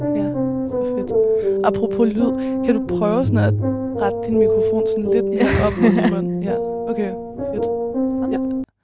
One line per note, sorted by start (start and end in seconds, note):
0.00 0.34 D4
0.34 0.70 C4
0.70 1.06 B3
1.10 1.41 A3
1.41 2.14 G3
2.19 2.87 C4
2.87 3.23 F3
3.23 3.59 G#2
3.61 3.95 C4
3.95 4.31 A#3
4.31 5.04 A3
5.04 5.76 G3
5.76 6.46 F3
6.46 7.37 A#3
7.38 7.56 C#4
7.57 7.93 A#3
7.93 8.64 C4